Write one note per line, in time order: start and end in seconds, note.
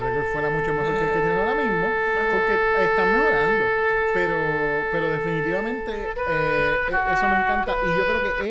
0.00 6.15 A4
6.16 6.91 B4
6.91 7.66 F#4
7.66 8.43 B4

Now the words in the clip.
record fuera mucho mejor que el que tienen ahora mismo, porque están mejorando. Pero, pero definitivamente eh, e- eso me encanta. Y yo creo que